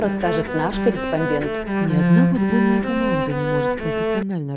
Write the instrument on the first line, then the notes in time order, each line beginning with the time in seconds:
cello
0.02 G3
0.21 A3
0.47 B3
0.72 G3
0.95 C4
1.17 B3
1.44 A3
1.66 G3
1.88 F3
2.36 G3
2.83 C4
3.30 B3
3.79 A3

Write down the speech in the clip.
расскажет наш корреспондент. Ни одна футбольная команда не может профессионально